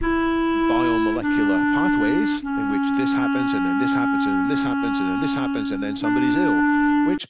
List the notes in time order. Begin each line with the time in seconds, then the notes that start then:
0.01 E4
1.20 D4
2.42 C#4
6.00 D4